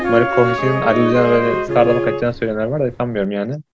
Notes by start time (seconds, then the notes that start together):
0.00 C#4 F4 C#5 F5
0.30 F#4
0.57 G#3 G#4 D#5
0.88 D#4
1.13 G#4 C5
1.41 F#4
1.67 C#3 F4 G#4 C#5